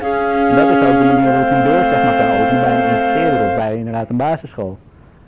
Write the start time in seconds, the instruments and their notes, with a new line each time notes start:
0.00 clarinet C#4 G#4, cello C#4, flute F5
1.21 cello A3, clarinet C4 C5